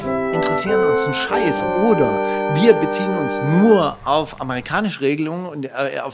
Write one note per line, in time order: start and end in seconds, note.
0.00 0.32 C4
0.00 0.31 E4
0.00 0.63 G4
0.00 0.66 E5
0.31 0.64 B3
0.31 0.63 D4
0.65 1.29 A3
0.65 1.28 C4
0.65 1.28 A4
0.65 1.29 F#5
1.28 1.61 G3
1.28 3.81 D4
1.28 1.59 A#4
1.28 3.86 G5
1.59 1.93 F#3
1.59 1.90 C5
1.93 3.82 G3
1.93 3.83 A#4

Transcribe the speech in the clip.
interessieren uns einen Scheiß oder wir beziehen uns nur auf amerikanische Regelungen und äh, auf